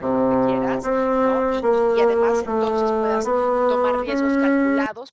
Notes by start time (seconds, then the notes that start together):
0.01 C3
0.83 C4
1.61 A#3
2.45 A3
3.24 B3
4.06 C#4